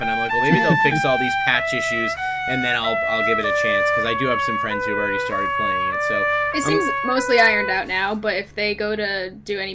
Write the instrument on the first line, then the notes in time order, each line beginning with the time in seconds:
trumpet
0.00 G5
0.29 A5
0.90 G5
1.53 E5
2.16 F#5
2.82 E5
3.43 D5
4.05 C#5
4.69 B4
5.30 C#5
5.91 D5
6.52 C#5
7.16 B4